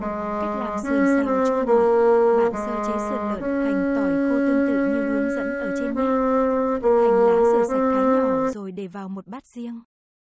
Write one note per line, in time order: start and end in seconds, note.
0.00 0.82 G#3
0.82 1.25 C#4
1.25 1.66 C4
1.66 2.51 A#3
2.52 3.37 G#3
3.39 5.94 C#4
5.94 6.80 C4
6.82 7.67 A#3
7.67 8.53 C4